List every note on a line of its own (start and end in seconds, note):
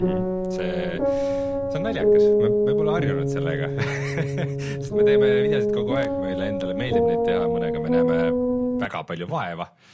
0.00 0.97 F#3
0.98 1.97 C#4
1.99 2.98 G#3
2.98 4.90 C#3
4.90 5.88 G#3
5.88 6.87 C#4
6.91 7.87 A#3
7.87 8.85 B3